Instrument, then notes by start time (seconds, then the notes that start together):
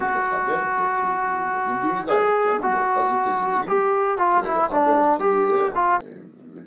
trombone
0.00 F#4
2.08 G#4
2.62 F#4
3.67 G4
4.17 F4
4.44 E4
4.70 D4
5.19 G4
5.74 F4